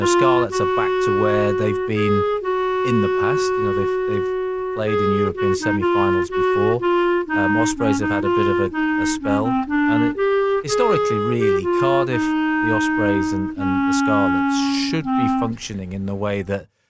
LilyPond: \new Staff \with { instrumentName = "clarinet" } { \time 4/4 \tempo 4 = 124 f'4 fis'2. | gis'4 fis'2.~ | fis'2 gis'4 fis'8 dis'8 | f'4 fis'4 f'4 dis'4 |
cis'8 dis'8 f'4 dis'4 cis'8 c'8 | d'4 g'4 gis'4. g'8 | f'4 dis'2. | cis'2. c'4 | }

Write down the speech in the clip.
know, Scarlets are back to where they've been in the past. You know, they've they've played in European semi-finals before. Um, Ospreys have had a bit of a, a spell, and it, historically, really, Cardiff, the Ospreys, and, and the Scarlets should be functioning in the way that